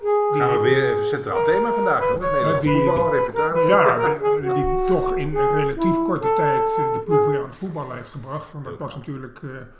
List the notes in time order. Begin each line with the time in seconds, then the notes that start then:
0.00 G#4
1.31 A#4
1.98 B4
2.19 C#5
2.65 B4
3.33 A#4
3.51 B4
3.95 A#4
4.19 G#4
4.40 F#4
5.31 G#4
5.74 E4
6.19 A4
7.04 G#4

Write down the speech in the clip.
die, Gaan we weer even centraal thema vandaag, jongens. Nederlands die- voetbal, die- reputatie. Ja, die, die toch in relatief korte tijd eh, de ploeg weer aan het voetballen heeft gebracht. Want dat was natuurlijk eh